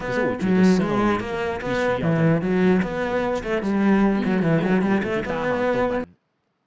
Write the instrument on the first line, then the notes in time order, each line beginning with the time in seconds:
cello
0.00 B3
0.41 F#3
0.81 G#3
1.20 A#3
1.61 B3
2.01 E3
2.41 F#3
2.82 B3
3.43 A3
3.61 G3
4.24 F#3
4.42 E3
4.61 F#3
4.81 G3
5.03 A3
5.25 B3